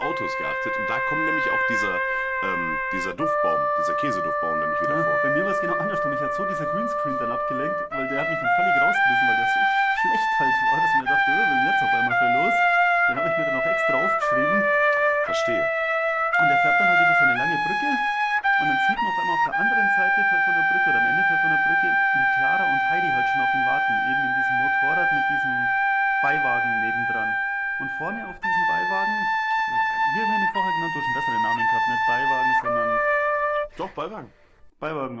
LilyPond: \new Staff \with { instrumentName = "trumpet" } { \time 4/4 \tempo 4 = 57 c''2. d''4~ | d''2.~ d''8 e''8 | f''8 g''4 a''4 g''4 f''8~ | f''8 e''4 d''4 e''4 f''8~ |
f''8 gis''4 g''8 ais''8 g''4.~ | g''1~ | g''2. a''4~ | a''4 ais''4 a''4 d''4 | }